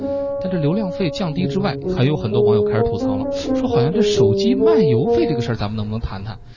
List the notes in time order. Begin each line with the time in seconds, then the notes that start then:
0.00 C#4
1.37 C#3
1.84 F#3
2.31 G#3
2.77 A#3
2.99 C4
3.21 C#4
3.47 C4
3.69 A#3
3.92 G#3
4.15 G3
4.58 A3
5.04 A#3